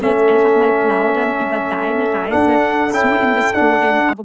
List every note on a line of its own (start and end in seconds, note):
0.00 2.30 A3
0.00 2.29 C#4
0.00 4.13 A4
0.00 2.30 E5
2.29 2.90 D4
2.29 2.91 D4
2.29 2.91 F#5
2.91 3.53 C#4
2.91 3.54 E4
2.91 3.53 G5
3.53 4.13 D4
3.53 4.13 F#5